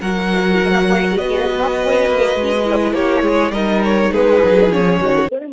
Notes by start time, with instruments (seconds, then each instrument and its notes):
0.00 cello F#3, viola F#4, violin A#4 F#5
1.17 cello B3, violin B4 D#5
2.06 cello A#3
2.35 cello G#3
2.64 viola E4
2.93 cello A#3, violin G4 C#5
3.22 cello G#3, violin G#4
3.51 cello G3, viola D#4, violin A#4 D#5
3.84 violin C#5
4.11 cello G#3, violin G#4 B4
4.44 cello F#3
4.69 cello F3, viola C#4, violin C#5
4.99 cello D#3, violin F#4